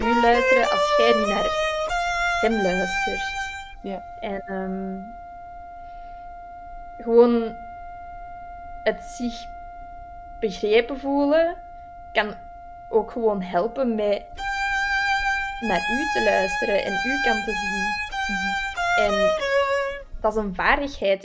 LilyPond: \new Staff \with { instrumentName = "violin" } { \time 4/4 \tempo 4 = 96 ais'8 c''8 d''4 dis''4 f''4 | g''2 f''2~ | f''1~ | f''1~ |
f''1~ | f''2. g''4~ | g''4 gis''2 g''4 | gis''4 g''4 f''8 dis''8 cis''4 | }